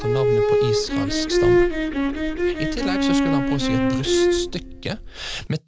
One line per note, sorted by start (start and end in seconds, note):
0.00 0.84 G#4
0.89 1.07 C#4
1.07 1.28 D#4
1.29 1.70 F4
1.70 1.91 D#4
1.93 2.14 C#4
2.14 2.35 D#4
2.37 2.54 F4
2.54 2.75 D#4
2.78 3.59 C#4
3.59 4.01 C4
4.05 4.47 F4